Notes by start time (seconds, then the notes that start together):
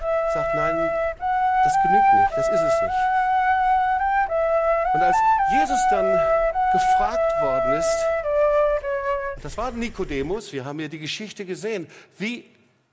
0.00 E5
1.19 F#5
1.72 G5
2.30 E5
2.87 F#5
3.98 G5
4.28 E5
4.84 F#5
5.12 A5
5.38 G5
5.67 F#5
5.95 E5
6.52 F#5
7.10 E5
8.23 D5
8.81 C#5